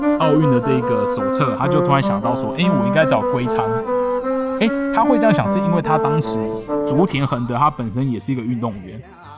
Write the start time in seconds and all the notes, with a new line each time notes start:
0.00 D4
0.20 C4
0.39 B3
0.62 A3
0.79 B3
1.16 C4
1.62 F3
2.00 G3
2.20 C3
2.60 G3
2.99 C4
3.18 B3
3.44 A3
3.83 B3
4.21 C4
4.64 C#4
5.01 D4
5.42 G3
5.82 A3
6.21 A2
6.66 D3